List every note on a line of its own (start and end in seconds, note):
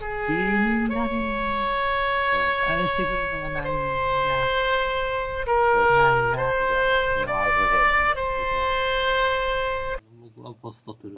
0.00 0.89 G#4
0.89 3.62 C#5
3.64 5.45 C5
5.46 6.36 A#4
6.36 7.27 C5
7.27 8.15 D5
8.15 9.97 C5